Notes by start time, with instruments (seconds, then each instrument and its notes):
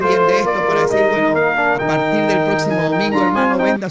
0.00 tuba A3, trombone F4, trumpet C5, horn C5
0.43 tuba A#3, horn A#4, trumpet D5
0.66 tuba G#3
0.89 tuba G3, trombone D#4, trumpet D#5
1.13 tuba D#3
1.34 tuba A#3, trumpet F5
1.56 trombone D4
1.78 tuba D#3, trombone D#4, trumpet G5
2.67 tuba D#4, trumpet G#5
2.91 trumpet G5
3.11 tuba D4, trombone F4, trumpet A#5
3.34 tuba C4, horn C5, trumpet G#5
3.57 trombone D#4, trumpet G5